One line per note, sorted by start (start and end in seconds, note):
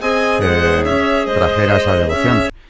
0.00 0.43 C4
0.00 2.50 G#4
0.00 0.42 D#5
0.00 0.40 G#5
0.40 0.83 G#3
0.40 0.84 C5
0.40 0.83 F#5
0.83 1.25 C#4
0.83 1.26 C#5
0.83 1.26 E5
1.25 2.09 G#3
1.25 2.10 C5
1.25 2.09 D#5
2.09 2.50 C#4
2.09 2.50 C#5
2.09 2.50 E5